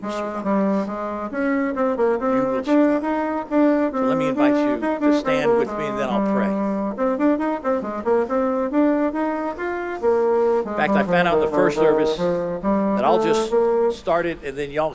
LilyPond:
\new Staff \with { instrumentName = "bassoon" } { \time 4/4 \tempo 4 = 138 gis4 g4 gis4 cis'4 | c'8 ais8 c'4 d'4 dis'4 | d'4 c'4 d'4 dis'8 d'8 | c'8 ais8 gis4 g2 |
c'8 d'8 dis'8 c'8 gis8 ais8 c'4 | d'4 dis'4 f'4 ais4~ | ais8 gis8 g8 f8 dis8 d8 dis4 | f4 g4 a4 ais4 | }